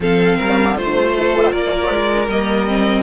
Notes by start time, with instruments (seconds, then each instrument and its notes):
0.00 cello F3, viola C4, violin A4 F5
0.37 cello G3, violin A#4
0.76 cello A3, viola F4, violin C5
1.18 violin A4
1.51 cello A#3, violin A#4 D5
1.89 cello G#3
2.27 cello G3, viola A#3, violin D#5
2.67 viola C4